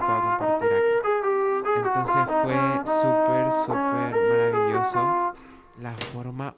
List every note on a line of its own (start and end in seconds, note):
0.00 0.40 F4
0.40 0.61 D#4
0.61 1.02 A#4
1.03 1.22 G#4
1.22 1.63 G4
1.65 1.84 G#4
1.84 2.04 F#4
2.07 2.28 F4
2.28 2.48 D#4
2.48 2.85 C#4
2.85 3.68 D#4
3.72 4.11 C#4
4.11 4.52 A#4
4.52 4.73 G#4
4.73 4.93 F#4
4.93 5.34 F4